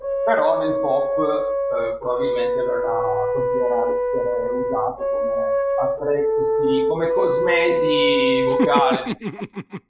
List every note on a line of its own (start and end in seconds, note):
0.00 2.00 C#5
2.01 4.97 B4
4.97 5.97 C#5
5.97 6.97 A4
6.97 8.97 B4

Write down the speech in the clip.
Però nel pop eh, probabilmente verrà, continuerà ad essere usato come attrezzo, sì, come cosmesi vocale.